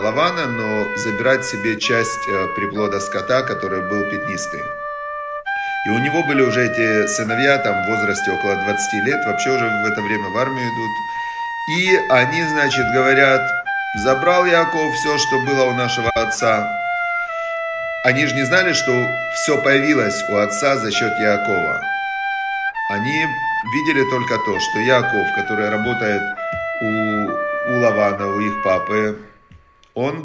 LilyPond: \new Staff \with { instrumentName = "trumpet" } { \time 4/4 \tempo 4 = 66 b'2 cis''4 d''4~ | d''2 g''4 dis''4 | f''4 g''4 f''4 ais''4~ | ais''4 a''4 f''4 g''4 |
a''4 g''4 f''4 e''4~ | e''2. f''4 | g''4 a''4 b''4 a''8 g''8 | fis''4 e''4 d''4 cis''4 | }